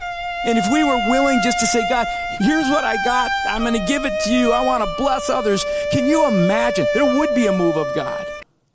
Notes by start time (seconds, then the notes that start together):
0.00 F5
2.39 G5
3.58 D#5
4.82 D5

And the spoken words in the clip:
And if we were willing just to say, God, here's what I got. I'm going to give it to you. I want to bless others. Can you imagine? There would be a move of God.